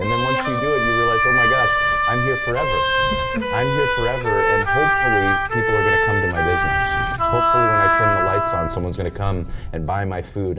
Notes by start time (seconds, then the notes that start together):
0.00 C5
0.44 D5
2.54 C5
3.40 B4
4.24 A4
4.65 G4
5.49 A4
6.35 G4
7.18 E4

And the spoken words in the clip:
And then once you do it, you realize, oh my gosh, I'm here forever. I'm here forever, and hopefully people are going to come to my business. Hopefully, when I turn the lights on, someone's going to come and buy my food